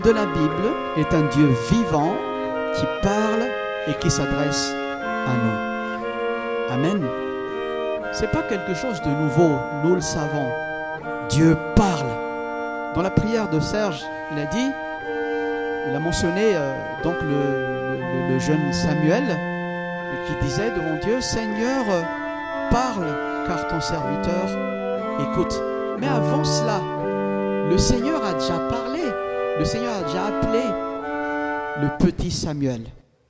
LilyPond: <<
  \new Staff \with { instrumentName = "clarinet" } { \time 4/4 \tempo 4 = 60 cis''2 dis''2 | f''2 cis''4 dis''4 | f''2 g''4 f''4~ | f''2 g''2~ |
g''2 a''2~ | a''8 g''8 a''2 f''4 | e''2 d''4 b'4 | e''4 d''4 e''4 fis''4 | }
  \new Staff \with { instrumentName = "clarinet" } { \time 4/4 gis'4 ais'4 gis'8 ais'8 c''4 | cis''4 c''4 ais'8. gis'16 g'4 | c''4 ais'2.~ | ais'1~ |
ais'4 c''2.~ | c''2 e''4 a'4 | b'4 a'8 g'8 fis'4 g'4~ | g'4 b'4 a'2 | }
  \new Staff \with { instrumentName = "trombone" } { \time 4/4 f'2 dis'4 gis'4~ | gis'4 f'2 dis'4~ | dis'4 d'4 dis'4 d'4~ | d'2 dis'4 ais4 |
dis'4 g'4 f'2~ | f'2 e'4. d'8~ | d'8 c'16 b16 c'4 d'2 | c'4 g'4 e'4 d'4 | }
  \new Staff \with { instrumentName = "double bass" } { \time 4/4 cis'8 c'8 ais4 c'4 gis4 | cis'4 a4 ais4 c'8 ais8 | gis4 ais4 dis4 ais4~ | ais2 dis'4 d'4 |
dis'4 c'4 f2 | f'4. e'8 d'8 cis'8 d'4 | g4 a4 d4 g4 | c'4 b4 cis'4 d'4 | }
>>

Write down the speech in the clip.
de la Bible est un Dieu vivant qui parle et qui s'adresse à nous. Amen. Ce n'est pas quelque chose de nouveau, nous le savons. Dieu parle. Dans la prière de Serge, il a dit, il a mentionné euh, donc le, jeune Samuel qui disait devant Dieu, Seigneur, parle, car ton serviteur écoute. Mais avant cela, le Seigneur a déjà parlé, le Seigneur a déjà appelé le petit Samuel.